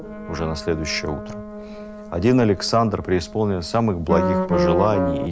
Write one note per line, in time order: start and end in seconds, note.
0.00 4.08 G#3
4.08 4.47 F#3
4.49 4.88 F3
4.89 5.27 C#3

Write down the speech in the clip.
уже на следующее утро. Один Александр преисполнен самых благих пожеланий,